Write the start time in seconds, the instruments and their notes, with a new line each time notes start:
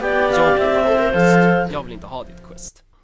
0.00 cello B3, viola G4, clarinet D5 G5
0.30 clarinet F5
0.57 cello C4, clarinet E5
0.83 viola A4, clarinet C5
0.98 viola A#4
1.12 cello F3, viola A4, clarinet F5